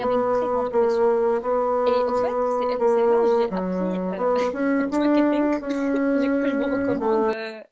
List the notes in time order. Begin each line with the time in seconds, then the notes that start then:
0.00 B3
0.71 A#3
1.42 B3
2.78 A#3
3.49 F#3
4.16 B3
4.52 C#4
4.90 D4
5.60 C#4
6.99 A3